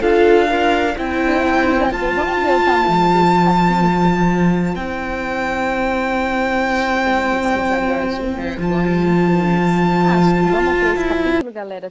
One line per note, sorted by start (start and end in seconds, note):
0.00 0.95 D4
0.00 0.48 F4
0.00 0.48 A4
0.00 0.97 F5
0.48 0.95 F4
0.48 0.96 A#4
0.95 1.90 C4
0.95 1.92 E4
0.95 11.41 C5
0.95 1.92 G5
1.90 2.85 F4
1.90 4.77 F4
1.90 4.75 A5
2.87 4.75 F3
4.75 8.56 C4
4.75 8.58 E4
4.75 8.56 G5
8.58 10.48 F3
8.58 11.41 F4
8.58 11.41 A5
10.49 10.96 F4
10.96 11.41 E4